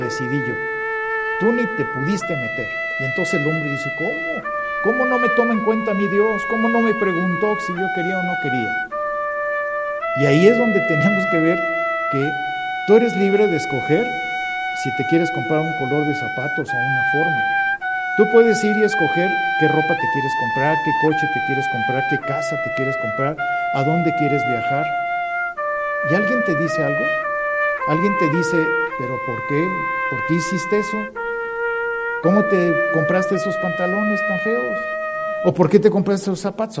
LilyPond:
\new Staff \with { instrumentName = "trumpet" } { \time 4/4 \tempo 4 = 54 a'2 e''2 | d''4 cis''2 fis''4 | d''4 e''2 fis''4~ | fis''2. g''4 |
fis''4 g''4 a''4 g''4 | e''4 f''2 d''4 | dis''8 d''8 c''8 ais'8 c''2 | ais'4 d''4 dis''2 | }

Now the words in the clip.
decidí yo. Tú ni te pudiste meter. Y entonces el hombre dice, ¿cómo? ¿Cómo no me toma en cuenta mi Dios? ¿Cómo no me preguntó si yo quería o no quería? Y ahí es donde tenemos que ver que tú eres libre de escoger si te quieres comprar un color de zapatos o una forma. Tú puedes ir y escoger qué ropa te quieres comprar, qué coche te quieres comprar, qué casa te quieres comprar, a dónde quieres viajar. ¿Y alguien te dice algo? ¿Alguien te dice, pero por qué? ¿Por qué hiciste eso? ¿Cómo te compraste esos pantalones tan feos? ¿O por qué te compraste esos zapatos?